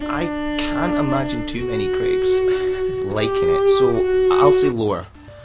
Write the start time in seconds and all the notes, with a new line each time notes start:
0.00 D4
1.56 F#4
3.17 G4
3.93 F#4